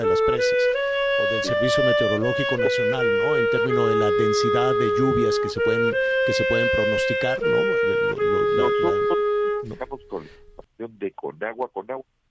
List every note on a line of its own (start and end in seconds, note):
0.00 0.37 A4
0.37 0.74 B4
0.74 1.46 C#5
1.46 2.20 D5
2.21 2.58 C#5
2.58 2.95 B4
2.97 3.68 A#4
3.68 5.53 G#4
5.55 5.92 A#4
5.92 7.40 C5
7.40 8.14 A#4
8.16 9.64 G#4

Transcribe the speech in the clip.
de las presas o del Servicio Meteorológico Nacional, ¿no? En términos de la densidad de lluvias que se pueden que se pueden pronosticar, ¿no? Lo, la, Nosotros ¿no? estamos con la información de Conagua, Conagua